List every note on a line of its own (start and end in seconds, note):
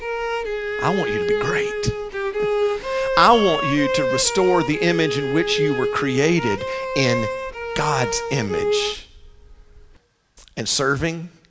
0.00 0.44 A#4
0.44 2.10 G#4
2.12 2.33 G4
2.33 2.80 G#4
2.82 3.29 C5
3.30 3.76 C#5
3.76 4.23 C5
4.23 4.71 A#4
4.72 6.36 G#4
6.36 6.57 A#4
6.57 7.52 C5
7.52 8.47 A#4
8.47 8.94 G#4